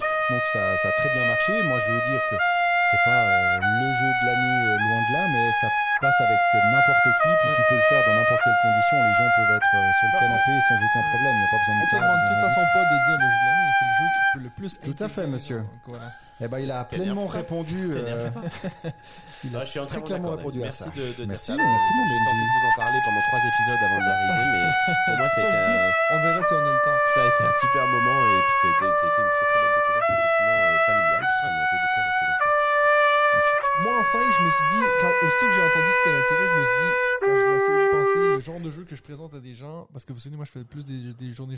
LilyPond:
\new Staff \with { instrumentName = "trumpet" } { \time 4/4 \tempo 4 = 50 dis''2 f''4 fis''4 | gis''4 f''4 dis''4 f''4 | g''4 gis''4 f''4 g''4 | gis''1~ |
gis''2 a''4 gis''4 | fis''4 e''4 d''4 cis''4 | d''4 e''4 fis''4 d''4 | cis''4 b'2 g'4 | }